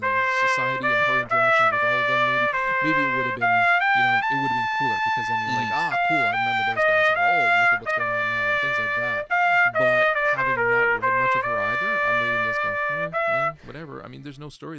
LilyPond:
\new Staff \with { instrumentName = "trumpet" } { \time 4/4 \tempo 4 = 142 c''2 d''4 e''4 | d''2 c''2 | f''4 g''4 a''2~ | a''2 f''4 g''4 |
dis''4 f''4. dis''8 d''4~ | d''2 f''4 dis''4 | d''8 c''8 ais'4 c''4 d''4~ | d''2. e''4 | }